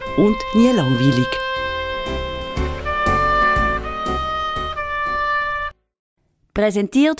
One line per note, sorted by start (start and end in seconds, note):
0.00 2.82 C5
2.84 3.80 D5
3.83 4.76 D#5
4.76 5.71 D5